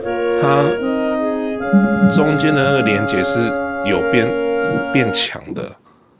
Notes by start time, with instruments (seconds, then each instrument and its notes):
0.00 tuba A#3, horn F4, clarinet A#4 C#5
0.75 tuba C4, horn D#4, clarinet D#5
1.18 clarinet G#4
1.57 horn C#4, tuba C#4, clarinet F5
2.33 tuba C#3
3.15 tuba C#4
3.88 clarinet A#4
3.94 tuba A#3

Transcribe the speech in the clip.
它中间的那个连接是有变变强的。